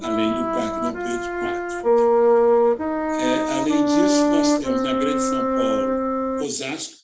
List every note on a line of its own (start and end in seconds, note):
0.00 0.92 E4
0.93 1.83 F4
1.83 2.75 A#3
2.78 3.68 D#4
3.68 4.60 D4
4.62 6.45 C4